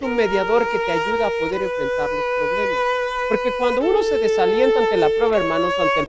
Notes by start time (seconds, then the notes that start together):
0.02 A#4
1.52 B4
3.81 A4
5.33 C#5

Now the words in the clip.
un mediador que te ayuda a poder enfrentar los problemas. Porque cuando uno se desalienta ante la prueba, hermanos, ante el